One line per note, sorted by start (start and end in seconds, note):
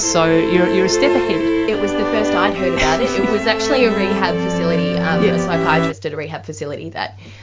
0.00 1.69 A3
0.00 0.86 E4
0.00 1.69 A4
0.00 1.71 C5
0.86 1.27 F4
1.27 1.70 E4
1.69 2.54 B3
1.69 2.55 D4
1.69 3.41 G4
1.69 2.55 D5
2.55 2.97 C4
2.55 5.09 C4
2.55 4.24 E5
2.97 3.37 B3
3.37 3.80 A3
3.37 5.09 A4
3.80 4.22 G3
4.24 5.51 F3
4.24 5.51 D5
5.09 5.50 B3
5.09 5.92 G4
5.50 5.92 E3
5.50 5.92 C#4
5.50 5.92 E5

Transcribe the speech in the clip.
So you're you're a step ahead. It was the first I'd heard about it. It was actually a rehab facility, um, Yeah. a psychiatrist at a rehab facility that